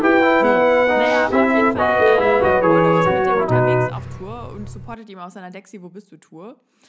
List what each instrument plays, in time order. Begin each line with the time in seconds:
0.00 tuba E4, trombone G4, horn B4, trumpet G5
0.22 trombone E4
0.42 tuba B3, trumpet F#5
0.88 trombone D#4
1.28 tuba C4, trombone E4, horn G4, trumpet E5
1.54 horn A4
1.74 tuba B3, trombone F#4, horn B4, trumpet D#5
1.99 tuba A3
2.17 tuba G#3, trombone E4, trumpet E5
2.40 tuba F#3, trombone F#4, trumpet D#5
2.61 tuba E3, trombone G#4, trumpet C#5
3.05 tuba F#3, trombone F#4
3.28 horn A#4
3.39 trombone E4
3.47 tuba B2, trombone D#4, horn F#4, trumpet B4